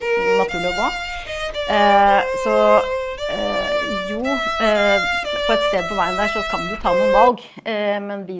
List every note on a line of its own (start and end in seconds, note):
0.00 0.48 A#4
0.48 1.25 F5
1.26 1.52 D#5
1.53 2.05 D5
2.06 3.17 C5
3.17 4.20 D5
4.24 4.74 E5
4.74 5.24 F5
5.24 5.76 D5
5.77 6.80 E5
6.84 7.29 C5